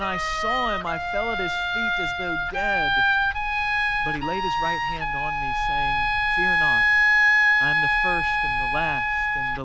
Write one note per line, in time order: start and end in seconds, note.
0.00 0.83 D#5
0.86 2.52 F5
2.53 3.34 G5
3.34 4.17 G#5
4.20 5.00 A#5
5.00 9.58 G#5